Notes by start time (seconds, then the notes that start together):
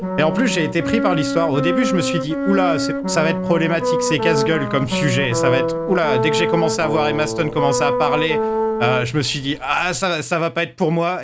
0.00 F#3
0.77 C#4
1.52 C4
2.27 C#4
3.02 F#3
3.77 B3
4.17 A3
4.49 G#3
4.90 F#3
5.28 E3
6.02 A3
6.78 A2
7.54 B3
8.27 A3